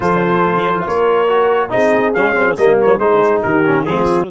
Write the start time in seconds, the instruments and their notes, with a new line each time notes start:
0.00 tuba F3, trombone F4, horn A4, trumpet C5
0.86 tuba A#3, horn A#4, trumpet C#5
1.28 trombone F#4
1.69 tuba C4, trombone D#4, horn G#4, trumpet D#5
2.13 tuba C#4, trombone C#4, trumpet F5
2.33 trombone C4
2.57 tuba G3, trombone A#3, horn A#4, trumpet D#5
2.81 trumpet C#5
2.98 tuba G#3, trombone D#4, horn G#4, trumpet C5
3.42 tuba D#3, horn G4, trumpet A#4
3.65 trombone C#4
3.85 tuba F3, trombone C4, horn F4, trumpet G#4